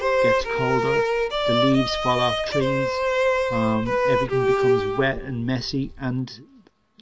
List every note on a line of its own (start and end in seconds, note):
0.00 0.43 C5
0.44 1.29 A#4
1.30 1.73 D5
1.73 2.48 D#5
2.51 2.60 D5
2.60 3.85 C5
3.85 4.28 B4
4.28 5.14 G4